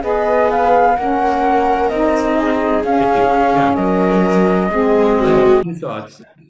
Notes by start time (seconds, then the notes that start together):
0.00 B3 G#4 B4 D#5
0.50 F5
0.96 A#3 C#4 A#4 F#5
1.88 C4 D#4 D#5
2.38 G#4
2.84 C#4 F5
3.75 F#3 A#4 D#5
4.69 G#3 C4 G#4
5.18 F#4